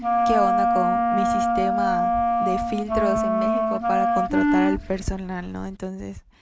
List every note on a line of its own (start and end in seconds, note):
0.00 2.86 A#3
2.87 3.80 A3
3.80 4.28 A#3
4.29 4.77 D4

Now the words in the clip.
¿qué onda con mi sistema de filtros en México para contratar al personal, ¿no? Entonces,